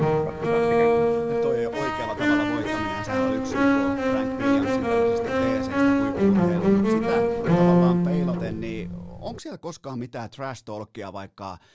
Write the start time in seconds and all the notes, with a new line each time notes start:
0.00 D#3
0.43 A#3
1.73 D#4
2.19 D4
2.65 D#4
3.07 C4
3.53 C#4
3.96 C4
4.40 C#4
4.63 C4
4.82 A#3
5.27 C4
5.71 C#4
6.17 G3
6.35 F3
6.62 G3
6.83 A3
7.01 A#3
7.47 F3